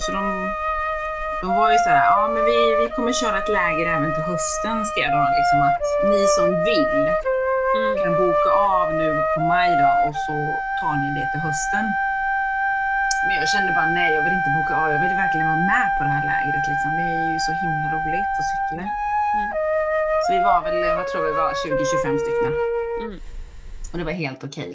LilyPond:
\new Staff \with { instrumentName = "flute" } { \time 4/4 \tempo 4 = 83 dis''2 f''4 d''4 | dis''2. f''4 | d''4 dis''4 c''4 d''4 | dis''4 f''4 g''2~ |
g''1~ | g''1~ | g''2 gis''4 dis''4 | f''8 dis''8 cis''4 c''8 ais'4. | }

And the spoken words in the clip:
För de, de var ju så här, ja men vi, vi kommer köra ett läger även till hösten, skrev de. Liksom att ni som vill Mm. kan boka av nu på maj då, och så tar ni det till hösten. Men jag kände bara nej, jag vill inte boka av. Jag vill verkligen vara med på det här lägret. Liksom. Det är ju så himla roligt att cykla. Mm. Så vi var väl, vad tror vi var, 20-25 stycken. Mm. Och det var helt okej.